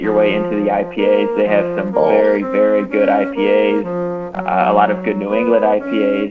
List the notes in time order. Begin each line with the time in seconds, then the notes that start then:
0.02 F3
0.96 A#3
1.45 F3
1.91 A#3
2.40 C4
2.89 C#4
3.34 A#3
3.82 F3
4.34 F#3
5.27 B3
5.78 C#4